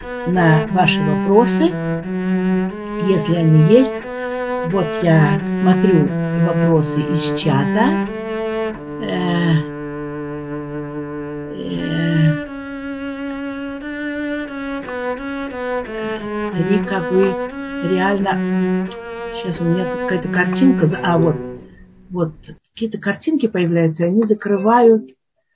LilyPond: \new Staff \with { instrumentName = "cello" } { \time 4/4 \tempo 4 = 89 b8 a8 g4 fis8 e8 fis4 | gis4 a4 b4 a8 g8 | fis4 e4 d4 g4 | a4 d2.~ |
d4. d'4 cis'4.~ | cis'8 d'4 cis'8 b8 cis'8 b8 a8 | gis8 fis8 b4 cis'4 fis4 | ais4 b4 fis4 b,4 | }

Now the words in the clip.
на ваши вопросы. Если они есть, вот я смотрю вопросы из чата. Э, э, Рика, вы реально... Сейчас у меня тут какая-то картинка. А, вот. Вот какие-то картинки появляются, и они закрывают.